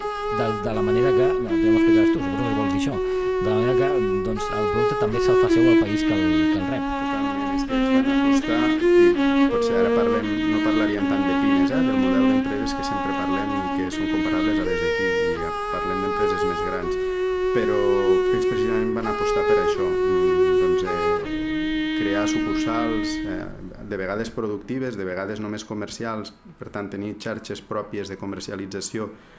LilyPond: \new Staff \with { instrumentName = "viola" } { \time 4/4 \tempo 4 = 82 gis'4 fis'4 e'4 cis'4 | fis'2 gis'4 fis'8 e'8 | dis'4 cis'4. c'8 cis'8 dis'8 | f'8 cis'8 ais4 dis'4 cis'4 |
c'4 cis'2 dis'4 | ais'4 gis'2 fis'4~ | fis'2 gis'4 fis'4~ | fis'8 gis'8 dis'2. | }